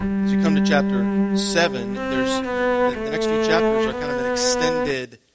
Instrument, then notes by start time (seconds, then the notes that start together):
cello
0.00 G3
1.95 C4
2.44 B3
2.94 A3
3.91 B3